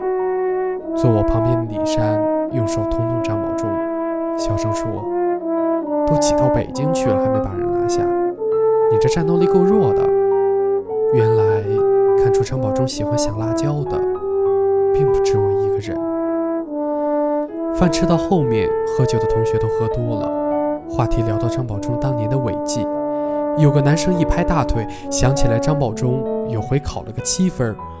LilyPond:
\new Staff \with { instrumentName = "horn" } { \time 4/4 \tempo 4 = 72 fis'4 e'4 dis'4 e'4~ | e'2 f'8 e'8 d'4 | c'4 f'4 a'4 g'4~ | g'4 a'4 g'4 c'8 d'8 |
e'8 fis'8 g'2 e'4 | d'4 e'4 a'2 | d'4 e'4 d'2~ | d'2 cis'4 a4 | }